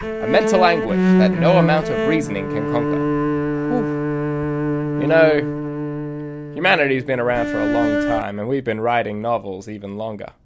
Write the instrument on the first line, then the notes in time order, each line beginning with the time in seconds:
cello
0.01 A3
0.88 F#3
1.36 E3
1.80 A3
2.23 D3
7.35 D4